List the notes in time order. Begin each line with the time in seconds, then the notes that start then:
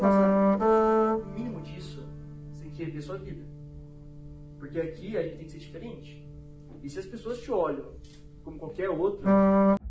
0.00 G3
0.58 A3
1.16 D3
9.24 G3